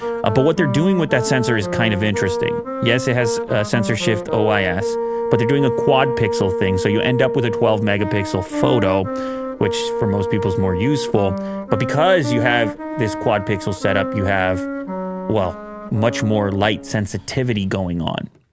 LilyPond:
\new Staff \with { instrumentName = "bassoon" } { \time 4/4 \tempo 4 = 113 ais8 a8 g4 a4 f4 | ais4 c'4 ais8 gis8 g8 f8 | dis4 ais2.~ | ais2. dis'4 |
d'4 c'4 ais2~ | ais4 g4 c'4 d'4 | dis'2 c'4 cis'4 | fis4 gis4 cis2 | }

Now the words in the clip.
Uh, but what they're doing with that sensor is kind of interesting. Yes, it has uh, sensor shift OIS, but they're doing a quad pixel thing. So you end up with a 12 megapixel photo, which for most people is more useful. But because you have this quad pixel setup, you have, well, much more light sensitivity going on.